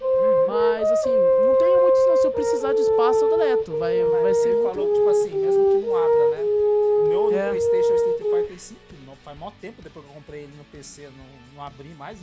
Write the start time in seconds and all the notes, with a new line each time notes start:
0.00 C5
0.50 A#4
0.78 D#5
1.03 C5
2.34 A#4
2.59 A4
3.69 A#4
4.74 G#4
5.31 G4
5.82 A#4
6.35 G#4
7.42 A#4
8.20 G#4